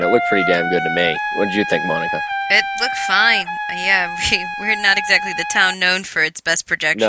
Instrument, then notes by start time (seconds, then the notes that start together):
trumpet
0.00 F5
0.57 F#5
1.14 G#5
2.28 G5
3.45 G#5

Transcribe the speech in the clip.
It looked pretty damn good to me. What did you think, Monica? It looked fine. Yeah, we, we're not exactly the town known for its best projection.